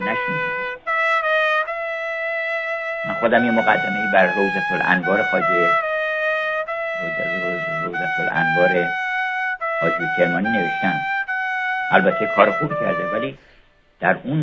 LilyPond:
\new Staff \with { instrumentName = "trumpet" } { \time 4/4 \tempo 4 = 144 b'2 e''4 dis''4 | e''1 | fis''2 gis''2 | fis''4 e''4 dis''2 |
e''2. fis''4 | g''4 fis''2 e''4 | fis''4 g''2 fis''4~ | fis''4 e''4. d''4. | }